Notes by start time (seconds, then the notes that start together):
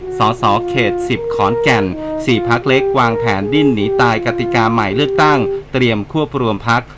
0.00 F#4
0.39 F4
1.15 A#4
1.89 D#4
2.26 F4
2.61 G4
3.00 A#4
3.38 G#4
3.76 G4
4.11 F4
4.89 G4